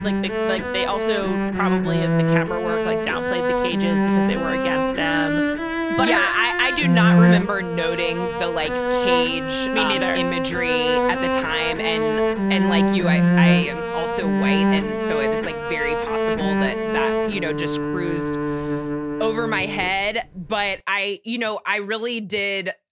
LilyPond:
\new Staff \with { instrumentName = "cello" } { \time 4/4 \tempo 4 = 97 g8 a8 b8 a8 g8 fis8 e4 | a4 b4 g4 c'4 | d'4 e'4 f'4 f4 | ais2 b4 c'4~ |
c'4 b4 c'8 ais8 a4 | g4 f4 ais4 g4 | a4 ais4 a8 g8 a4 | d1 | }